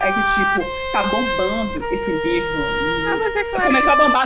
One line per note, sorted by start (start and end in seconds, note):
0.00 0.59 G4
0.59 1.79 C5
1.80 3.60 A#4
3.61 4.17 D5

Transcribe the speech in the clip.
é que, tipo, tá bombando esse livro. Ah, mas é claro. Começou a bombar